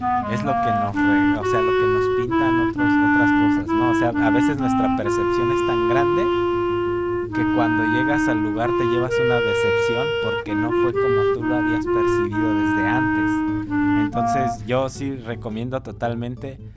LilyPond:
\new Staff \with { instrumentName = "clarinet" } { \time 4/4 \tempo 4 = 132 b8 gis8 ais4 d'4 fis'4~ | fis'4 e'4 d'2 | e'4 d'4 c'4 f'4~ | f'1 |
dis'2. f'4 | ais'2. dis'8 f'8 | g'4 dis'4 f'4 dis'4~ | dis'2 d'4 ais4 | }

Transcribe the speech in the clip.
es lo que nos, re- o sea, lo que nos pintan otros, otras cosas, ¿no? O sea, a veces nuestra percepción es tan grande que cuando llegas al lugar te llevas una decepción porque no fue como tú lo habías percibido desde antes. Entonces yo sí recomiendo totalmente